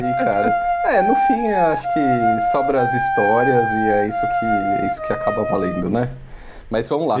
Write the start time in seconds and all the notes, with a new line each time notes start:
0.00 F5
0.90 G5
1.35 G#5
1.82 F5
2.73 G5
4.08 F5
4.96 D#5